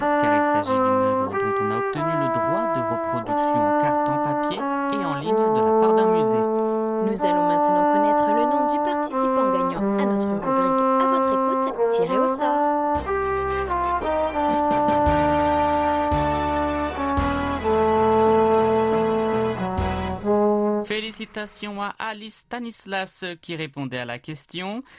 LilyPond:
\new Staff \with { instrumentName = "trombone" } { \time 4/4 \tempo 4 = 92 d'4 c'4 g'4 e'4~ | e'4 d'2 cis'4 | a2. d'4~ | d'2 c'4 g4 |
c'2 ais8 c'8 d'4 | g'4 f'8 dis'8 d'2~ | d'2 cis'4 a4~ | a2 fis4 gis4 | }